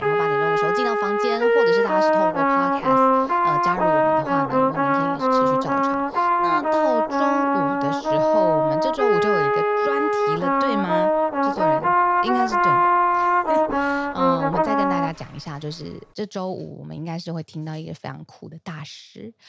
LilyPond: \new Staff \with { instrumentName = "trombone" } { \time 4/4 \tempo 4 = 127 gis'2. ais'4 | dis'4 cis'4 c'4 f'4 | dis'4 cis'8 c'8 cis'4 c'4 | cis'4 f'4 dis'4 cis'4~ |
cis'4 dis'2 gis'4~ | gis'2 cis'4 dis'4 | cis'8 dis'8 f'4 fis'8 f'4.~ | f'8 dis'8 cis'4 c'8 cis'16 dis'16 cis'4 | }